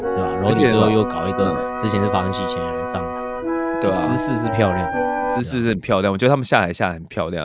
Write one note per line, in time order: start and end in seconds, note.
0.00 0.49 A#3
0.00 0.48 C#4
0.00 0.51 F#4
0.00 0.97 F#5
0.48 1.00 F#3
0.48 3.43 F#4
0.48 0.98 A#4
0.97 3.42 B3
0.97 4.42 B4
0.97 3.43 D#5
3.42 3.91 E4
3.42 4.91 E4
3.42 4.43 G#5
3.93 4.42 D#4
4.42 4.92 C#4
4.42 4.91 A#4
4.42 5.40 G5
4.91 5.40 B3
4.91 5.40 D4
4.91 5.40 B4